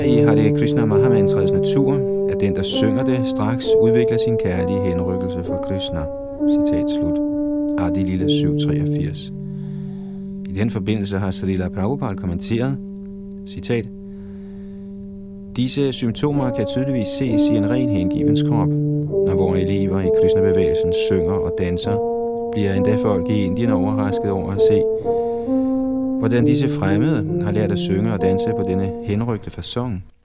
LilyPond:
\new Staff \with { instrumentName = "tuba" } { \time 4/4 \tempo 4 = 66 d4 g2 c'4 | a4 b4 cis'4 d'4~ | d'4 d4 g2~ | g1~ |
g2 cis'4 d'4 | d4 g4 a2 | ais4 b4 c'8 ais8 a8 ais8 | c'4 d8 dis8 f4 ais4 | }